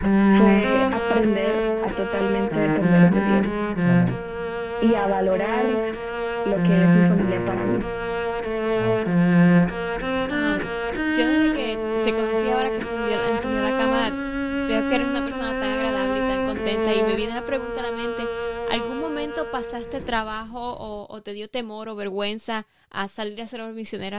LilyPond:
\new Staff \with { instrumentName = "cello" } { \time 4/4 \tempo 4 = 96 g4 c'8 ais8 a4 ais4 | dis8 f8 g8 gis8 f8 ais4.~ | ais8 a4 ais4 f4 ais,8~ | ais,8 ais4 a4 f4 ais8 |
c'8 d'8 ais8 dis'4 a4.~ | a8 ais4 c'4 cis'4.~ | cis'8 c'2 a4 ais8~ | ais1 | }